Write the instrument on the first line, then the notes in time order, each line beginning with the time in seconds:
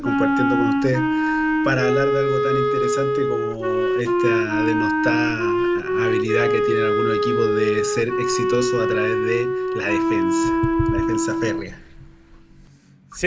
clarinet
0.00 C#4
0.90 D#4
1.76 G#4
3.59 F#4
4.03 F4
4.46 D#4
5.36 F4
5.82 F#4
6.24 G#4
8.06 F#4
9.85 E4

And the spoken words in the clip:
compartiendo con ustedes para hablar de algo tan interesante como esta denostada habilidad que tienen algunos equipos de ser exitosos a través de la defensa, la defensa férrea. Sí,